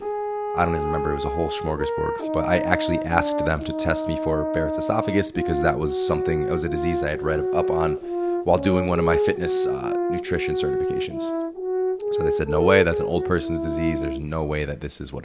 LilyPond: \new Staff \with { instrumentName = "horn" } { \time 4/4 \tempo 4 = 135 gis'1 | ais'4 dis'2 d'4 | dis'1 | f'4 fis'2 f'4 |
fis'2 f'4 cis'4 | gis'4 fis'4 f'4 fis'4~ | fis'4 e'4 fis'4 gis'4 | a'4 gis'8 fis'8 e'2 | }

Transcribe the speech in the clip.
I don't even remember. It was a whole smorgasbord. But I actually asked them to test me for Barrett's esophagus because that was something, it was a disease I had read up on while doing one of my fitness uh, nutrition certifications. So they said, no way, that's an old person's disease. There's no way that this is what